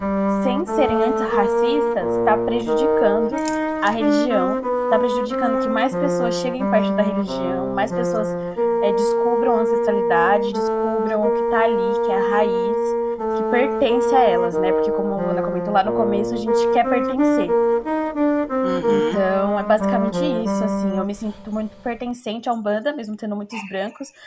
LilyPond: \new Staff \with { instrumentName = "bassoon" } { \time 4/4 \tempo 4 = 91 g4 a4 ais4 ais,4 | dis4 dis'4 d'8 c'8 b4 | c'4 f4 g4 c4 | f4 ais2. |
a4 ais2. | a4 ais4 dis4 f4 | ais,4 ais8 c'8 d'8 ais8 dis'8 d'8 | c'8 ais8 gis4 g8 f8 g4 | }